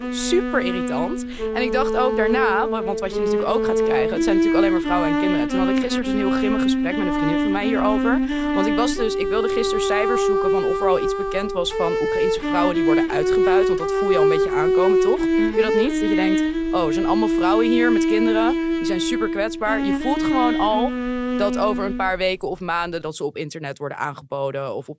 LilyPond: \new Staff \with { instrumentName = "viola" } { \time 4/4 \tempo 4 = 87 b2 a2~ | a8 gis8 a4 e'4 d'4 | c'8 b16 c'4~ c'16 d'4 c'4 | d'4 g'2.~ |
g'4 a'4 d'8 e'8 fis'4 | g'4 fis'4 e'8 a'8 dis'4 | e'1~ | e'8 cis'8 dis'4 b2 | }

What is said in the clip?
Super irritant. En ik dacht ook daarna, wa- want wat je natuurlijk ook gaat krijgen, het zijn natuurlijk alleen maar vrouwen en kinderen. En toen had ik gisteren dus een heel grimmig gesprek met een vriendin van mij hierover. Want ik was dus, ik wilde gisteren cijfers zoeken van of er al iets bekend was van Oekraïnse vrouwen die worden uitgebuit. Want dat voel je al een beetje aankomen, toch? Heb je dat niet? Dat je denkt, oh, er zijn allemaal vrouwen hier met kinderen. Die zijn super kwetsbaar. Je voelt gewoon al dat over een paar weken of maanden dat ze op internet worden aangeboden of op